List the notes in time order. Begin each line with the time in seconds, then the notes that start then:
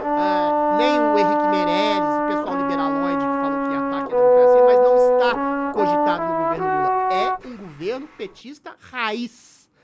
0.00 D4
2.48 C#4
4.09 B3
5.34 C#4
5.77 D4
6.16 E4
6.58 F#4